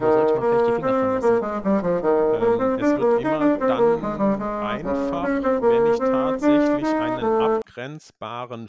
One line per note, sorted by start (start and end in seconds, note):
0.00 0.40 D#3
0.40 0.80 A#3
0.81 1.21 C4
1.21 1.41 A#3
1.41 1.61 G#3
1.63 1.81 G3
1.81 2.01 F3
2.01 2.39 D#3
2.39 2.58 A#3
2.58 2.78 C4
2.80 2.99 D4
2.99 3.19 A#3
3.23 3.39 D#4
3.39 3.59 D4
3.59 3.76 C4
3.76 3.96 A#3
4.02 4.17 G#3
4.17 4.37 G3
4.38 4.78 G#3
4.83 5.21 C#3
5.21 5.41 C#4
5.42 5.61 C4
5.61 5.98 A#3
5.98 6.38 C4
6.41 6.81 D4
6.81 7.20 D#4
7.20 7.60 A3